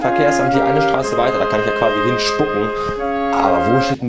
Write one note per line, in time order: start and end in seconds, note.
0.00 1.00 C#4
0.00 0.51 F4
0.00 0.49 G#4
0.00 0.98 F5
0.51 0.99 G4
0.51 1.01 A#4
0.98 2.95 G#3
0.98 3.94 G#4
0.98 2.97 C5
0.98 2.94 D#5
2.95 3.94 C#4
2.95 3.45 C#5
2.95 3.94 F5
3.45 3.94 C5